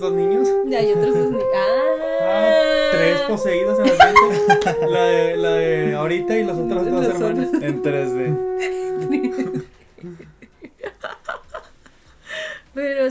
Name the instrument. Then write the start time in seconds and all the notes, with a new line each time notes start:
horn
0.00 G4
0.66 G#4
1.32 C5
2.00 C#5
3.36 C5
3.99 G#4
4.66 A#4
5.32 G#4
5.64 F#4
5.99 F4
7.66 F#4